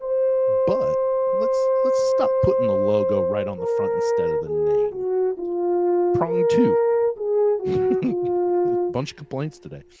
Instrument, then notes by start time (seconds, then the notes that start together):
horn
0.00 C5
3.57 A#4
4.46 G#4
4.91 F#4
5.37 F4
6.26 A#4
7.16 G#4
7.59 F#4
8.07 F4